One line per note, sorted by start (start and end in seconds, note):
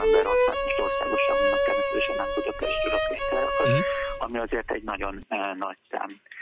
0.00 0.25 A4
0.25 0.51 B4
0.51 2.61 C#5
2.61 3.14 D#5
3.18 4.23 C#5